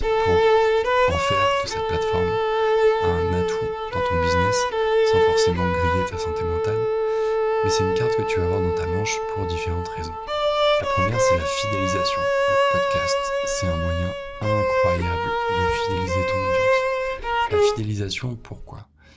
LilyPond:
\new Staff \with { instrumentName = "violin" } { \time 4/4 \tempo 4 = 108 a'4. b'8 cis''4 a'4~ | a'2. b'4~ | b'8 a'4. b'4 a'4~ | a'1~ |
a'2~ a'8 d''4 cis''8 | c''8 cis''2.~ cis''8~ | cis''2 c''4 ais'4~ | ais'4 c''2 ais'8 gis'8 | }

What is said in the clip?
pour en faire de cette plateforme un atout dans ton business sans forcément griller ta santé mentale, mais c'est une carte que tu vas avoir dans ta manche pour différentes raisons. La première, c'est la fidélisation. Le podcast, c'est un moyen incroyable de fidéliser ton audience. La fidélisation, pourquoi?